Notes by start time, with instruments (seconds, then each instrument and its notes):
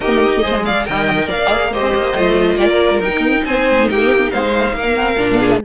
0.00 cello D#4, viola G4, violin A#4 D#5
0.42 cello G#3, viola G#4, violin C5
0.65 violin D5 F5
0.85 cello D#3, viola A#4, violin D#5 G5
1.26 cello A#3, violin D5 F5
1.50 viola G#4
1.72 viola G4, violin C5 D#5
1.81 cello C4
1.94 cello A#3
2.14 cello A3, viola F4
2.56 cello A#3, violin A#4 D5
2.99 cello D#4, viola D#4, violin G5
3.44 cello C4, violin C5 G#5
3.89 cello A#3, violin G4 G5
4.30 cello G#3, violin C5 F5
4.72 cello A#3, violin A#4
4.99 viola C4
5.16 cello A#2, viola D4
5.39 violin G#4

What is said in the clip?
kommentiert haben. Ein paar habe ich jetzt aufgenommen. An den Rest liebe Grüße. Wir lesen das auch immer. Julian